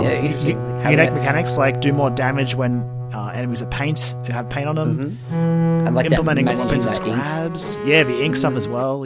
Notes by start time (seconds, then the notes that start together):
0.00 B2
5.29 E3
6.45 F#3
7.65 G#3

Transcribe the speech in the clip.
Yeah, interesting. U- like unique mechanics like do more damage when uh, enemies are paint have paint on them. Mhm. And like that implementing of managing weapons as that ink. Yeah, the ink stuff as well.